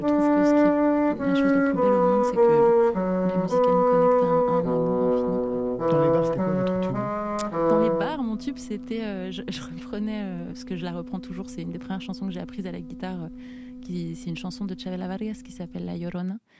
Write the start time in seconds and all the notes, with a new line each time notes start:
0.00 D4
1.17 C#4
1.75 B3
2.34 A#3
2.93 F#3
3.48 B3
4.63 B2
5.77 E3
6.36 F#3
6.92 G#3
7.51 E3
8.06 B3